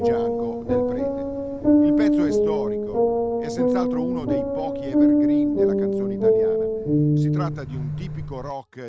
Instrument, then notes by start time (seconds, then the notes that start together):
tuba
0.00 A#3
0.68 B3
0.97 C#4
1.64 D4
2.28 G#3
2.93 A#3
3.57 B3
4.27 C#4
4.92 D4
5.55 G3
6.20 A3
6.85 D3